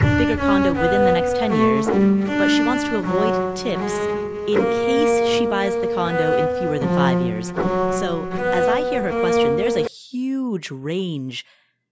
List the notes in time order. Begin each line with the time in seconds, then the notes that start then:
0.02 D4
0.38 C#4
0.75 B3
1.49 A3
1.91 G3
2.27 D4
3.03 F#3
3.80 G#3
4.58 A#3
6.08 B3
6.81 F3
7.62 F#3
8.37 B3
9.10 A#3